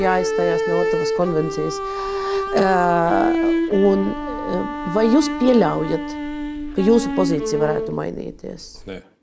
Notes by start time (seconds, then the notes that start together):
0.00 A4
1.24 G4
3.08 E4
3.72 D4
6.76 C#4
7.38 A3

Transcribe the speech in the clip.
jāizstājās no Otavas konvencijas. Uh, Eh, un eh, vai jūs pieļaujat, ka jūsu pozīcija varētu mainīties? Nē,